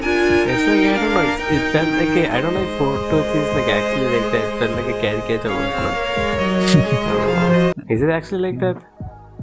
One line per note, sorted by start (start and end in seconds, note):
0.00 0.46 D4
0.00 0.49 F4
0.00 2.27 A#4
0.00 0.46 G#5
0.46 0.92 D#4
0.46 0.94 D#4
0.46 0.92 G5
0.93 1.38 A#3
0.93 1.38 D4
0.93 1.39 F5
1.38 2.74 D#4
1.38 1.79 D#4
1.38 2.30 G5
1.79 2.25 D#3
2.31 5.48 G#3
2.31 5.45 C5
2.31 5.48 D#5
2.76 5.93 G#4
5.45 5.71 C#4
5.45 7.04 C#5
5.45 6.37 F5
5.72 5.93 C4
5.93 6.15 A#3
5.93 6.83 A#4
6.15 6.38 G#3
6.37 6.84 F#3
6.37 7.27 D#5
6.83 7.27 G#3
6.83 7.50 G#4
7.07 7.72 C5
7.27 7.72 F3
7.27 7.50 F5
7.50 7.72 F#4
7.50 7.72 D#5